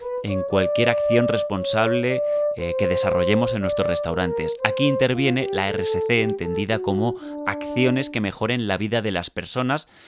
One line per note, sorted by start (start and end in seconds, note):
0.00 0.26 B4
0.26 0.50 C#5
0.50 1.52 D5
1.54 2.05 C#5
2.07 2.58 D5
2.58 3.60 C5
3.60 4.08 D5
4.08 4.58 A#4
4.58 5.09 C5
5.12 5.38 F4
5.38 5.63 G4
5.65 6.14 A4
6.14 6.40 G4
6.41 6.67 A4
6.69 7.19 F#4
7.19 8.22 D4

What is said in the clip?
en cualquier acción responsable eh, que desarrollemos en nuestros restaurantes. Aquí interviene la RSC entendida como acciones que mejoren la vida de las personas,